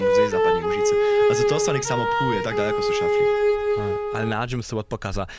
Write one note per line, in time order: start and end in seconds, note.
0.00 0.30 B4
0.30 0.61 A4
0.62 1.84 G#4
1.84 2.46 A#4
2.49 4.36 G#4